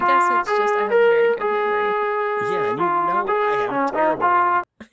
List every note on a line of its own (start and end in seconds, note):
0.00 0.45 F4
0.46 0.90 G#4
0.90 1.36 A#4
1.40 2.79 G#4
2.79 3.25 F4
3.27 3.70 G#4
3.70 3.93 C#4
3.94 4.17 D#4
4.21 4.64 F4